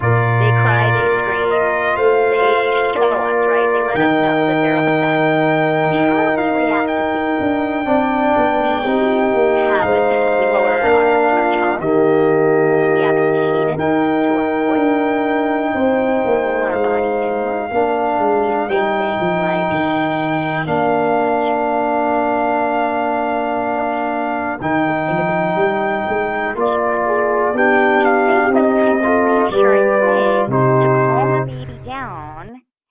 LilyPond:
<<
  \new Staff \with { instrumentName = "trumpet" } { \time 4/4 \tempo 4 = 61 d''4. dis''8 f''4 d''4 | g''2~ g''8 f''8 g''4~ | g''2 f''2 | dis''2 g''2~ |
g''4 f''2 g''4~ | g''4 f''2.~ | f''4 g''2 d''4 | g''8 f''8 dis''4 d''4 c''4 | }
  \new Staff \with { instrumentName = "horn" } { \time 4/4 ais'2 c''4 ais'4~ | ais'1 | d''4 g'4 c''4 ais'8 f'8 | g'2 ais'2 |
c''2 ais'2~ | ais'1~ | ais'2.~ ais'8 gis'8 | g'4. a'8 b'4 g'4 | }
  \new Staff \with { instrumentName = "trombone" } { \time 4/4 f'1 | dis'1 | d'4 dis'2 d'4 | ais2 dis'2~ |
dis'2 d'4 dis'4~ | dis'4 d'2.~ | d'4 dis'2 f'4 | d'4 dis'8 f'8 g'8 f'8 dis'4 | }
  \new Staff \with { instrumentName = "tuba" } { \time 4/4 ais,4 ais4 a4 ais4 | dis2 dis'4. d'8 | c'8 b8 c'8 ais8 gis4 ais4 | dis2 dis'4 d'4 |
c'8 ais8 gis4 ais8 gis8 g8 f8 | dis4 ais2.~ | ais4 dis8 f8 g8 gis8 ais4 | b4 c'4 g4 c4 | }
>>